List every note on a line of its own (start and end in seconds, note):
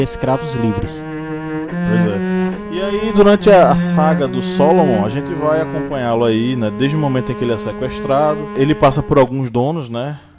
0.00 0.83 A#3
0.83 1.67 D#3
1.71 2.09 F3
2.09 2.51 F#3
2.55 3.39 G#3
3.39 4.23 F3
4.23 5.06 F#3
5.06 5.91 C#3
5.92 9.28 G#3